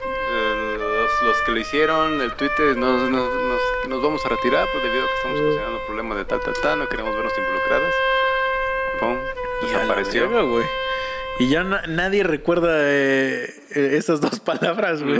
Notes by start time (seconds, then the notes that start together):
0.00 C5
0.79 D5
1.56 D#5
2.37 D5
2.74 C5
3.14 B4
3.89 C5
6.28 B4
7.04 C5
9.35 B4
10.15 C5